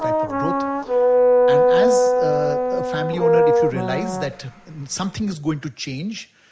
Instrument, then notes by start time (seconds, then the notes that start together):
trombone
0.00 D#4
0.28 C#4
0.86 B3
3.18 A#3
3.72 F#3